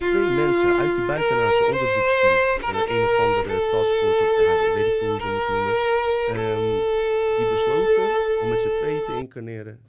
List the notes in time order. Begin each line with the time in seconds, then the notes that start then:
0.01 F4
1.15 A#4
1.72 C5
2.62 A#4
2.73 A4
2.87 A#4
3.48 A4
5.19 A#4
6.36 A4